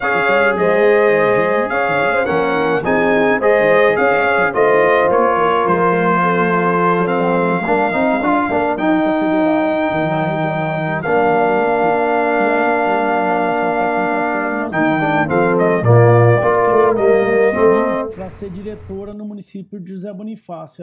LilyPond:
<<
  \new Staff \with { instrumentName = "trumpet" } { \time 4/4 \tempo 4 = 106 f''4 dis''2 f''4 | fis''4 gis''4 dis''4 f''4 | dis''4 cis''4 c''2~ | c''8 f''2. g''8~ |
g''2.~ g''8 f''8~ | f''1~ | f''2 g''4 f''8 dis''8 | d''2 dis''2 | }
  \new Staff \with { instrumentName = "horn" } { \time 4/4 cis''4 c''2 cis''8. c''16 | ais'4 gis'4 c''4 cis''4 | c''4. ais'4. a'4~ | a'4. ais'2~ ais'8~ |
ais'1~ | ais'1~ | ais'2. a'4 | f'4 ais'2 a'4 | }
  \new Staff \with { instrumentName = "trombone" } { \time 4/4 gis'1 | cis'4 dis'4 gis'2 | f'1~ | f'8 c'4 d'8 dis'8 f'8 d'8 dis'8~ |
dis'2.~ dis'8 d'8~ | d'1~ | d'2 dis'8 d'8 c'4 | ais4 f'4 ais4 c'4 | }
  \new Staff \with { instrumentName = "tuba" } { \time 4/4 cis'4 gis2 cis'4 | ais4 c'4 gis4 cis'4 | a4 ais4 f2~ | f4. ais8 c'8 d'8 ais8 dis'8~ |
dis'4. dis2 ais8~ | ais1~ | ais2 dis4 f4 | ais,4 ais8 a8 g4 a4 | }
>>